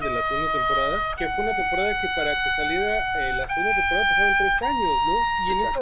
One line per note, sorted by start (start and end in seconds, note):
0.00 1.15 D#5
1.16 3.47 F#5
3.48 4.62 G5
4.62 5.77 A#5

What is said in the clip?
De la segunda temporada, que fue una temporada que para que saliera eh, la segunda temporada pasaron tres años, ¿no? Y en esta Exacto.